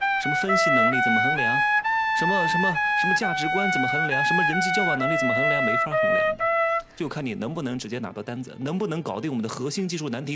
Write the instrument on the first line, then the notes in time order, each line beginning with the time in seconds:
trumpet
0.00 G5
0.23 F#5
0.47 E5
0.92 F#5
1.36 G#5
1.83 A5
2.74 G#5
3.21 F#5
4.10 G#5
4.52 F#5
4.99 E5
5.90 D#5
6.39 E5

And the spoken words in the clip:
什么分析能力怎么衡量？什么什么什么价值观怎么衡量？什么人际交往能力怎么衡量？没法衡量的，就看你能不能直接拿到单子，能不能搞定我们的核心技术难题。